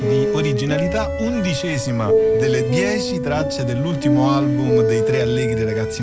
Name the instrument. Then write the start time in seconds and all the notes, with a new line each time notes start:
tuba
0.00 G#3
0.68 C#4
2.06 A3
2.69 B3
3.36 C#4
4.02 D4
4.65 A3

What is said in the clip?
di originalità, undicesima delle dieci tracce dell'ultimo album dei tre allegri ragazzi